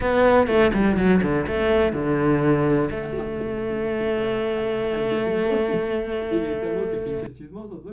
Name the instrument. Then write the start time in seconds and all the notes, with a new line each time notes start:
cello
0.00 B3
0.47 A3
0.73 G3
0.97 F#3
1.22 D3
1.47 A3
1.92 D3
2.90 A3